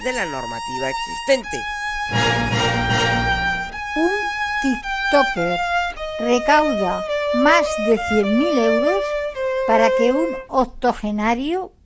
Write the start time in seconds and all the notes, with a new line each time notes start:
0.00 A#5
1.43 G#5
2.58 G5
3.72 G#5
4.82 G5
5.36 F5
5.96 D#5
7.09 D5
7.65 D#5
7.96 F5
8.22 D5
9.34 C5